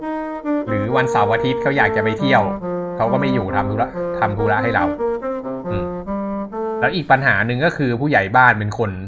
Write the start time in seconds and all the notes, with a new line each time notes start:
0.00 D#4
0.43 D4
0.66 C4
0.89 A#3
1.74 A3
2.17 G3
2.59 F3
3.04 G3
3.46 C3
3.93 F3
4.37 A#3
4.54 C4
4.77 D4
4.97 A#3
5.21 C4
5.42 C3
5.63 F3
6.05 G3
6.51 A3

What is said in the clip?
หรือวันเสาร์อาทิตย์เขาอยากจะไปเที่ยวเขาก็ไม่อยู่ทำธุระทำธุระให้เราอืมแล้วอีกปัญหาหนึ่งก็คือผู้ใหญ่บ้านเป็นคน